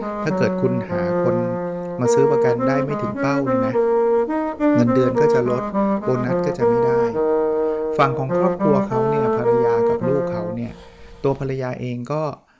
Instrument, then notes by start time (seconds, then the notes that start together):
bassoon
0.00 G#3
0.28 F#3
0.88 F3
2.02 A#3
2.57 C4
2.88 G#3
3.14 C#4
3.45 C4
3.72 A#3
4.26 D#4
4.59 D4
4.85 C4
5.13 A#3
5.44 G#3
5.72 G3
6.00 G#3
6.26 F3
6.59 A#3
7.12 D#3
8.28 F3
8.58 G3
8.89 A3
9.42 A#3
10.00 F3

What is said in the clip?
ถ้าเกิดคุณหาคนมาซื้อประกันได้ไม่ถึงเป้าเนี่ยนะเงินเดือนก็จะลดโบนัสก็จะไม่ได้ฝั่งของครอบครัวเขาเนี่ยภรรยากับลูกเขาเนี่ยตัวภรรยาเองก็